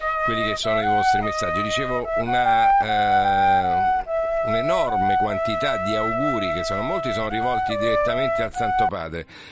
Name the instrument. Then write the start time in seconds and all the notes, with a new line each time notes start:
flute
0.00 D#5
0.63 E5
0.81 F#5
1.21 D#5
2.04 E5
2.25 F#5
2.44 G5
2.86 F#5
3.23 G5
3.61 F#5
4.06 E5
4.87 F#5
5.27 E5
7.29 F#5
7.69 D5
8.07 E5
8.53 F#5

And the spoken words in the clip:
quelli che sono i vostri messaggi. Dicevo una, eh, un'enorme quantità di auguri che sono molti, sono rivolti direttamente al Santo Padre.